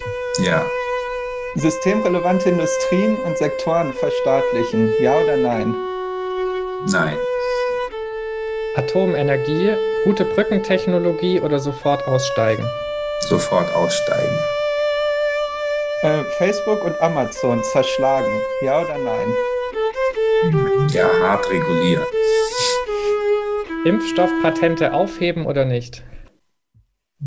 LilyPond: \new Staff \with { instrumentName = "violin" } { \time 4/4 \tempo 4 = 76 b'2 c''2~ | c''4 b'4 a'4 fis'4~ | fis'4 b'4 a'2~ | a'2. cis''4 |
d''1~ | d''2 c''2 | b'4 a'16 c''16 a'8 g'8 a'8 b'4 | a'8 b'8 gis'4 e'2 | }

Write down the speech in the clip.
Ja. Systemrelevante Industrien und Sektoren verstaatlichen, ja oder nein? Nein. Atomenergie, gute Brückentechnologie oder sofort aussteigen? Sofort aussteigen. Äh, Facebook und Amazon zerschlagen, ja oder nein? Ja, hart regulieren. Impfstoffpatente aufheben oder nicht?